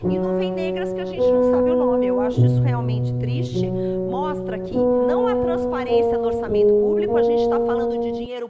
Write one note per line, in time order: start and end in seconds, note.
0.03 1.17 F#3
1.17 2.34 B3
2.36 3.53 B2
3.53 4.71 F#3
4.73 5.88 B3
5.88 6.47 A#3
6.49 7.07 G#3
7.07 8.25 A#3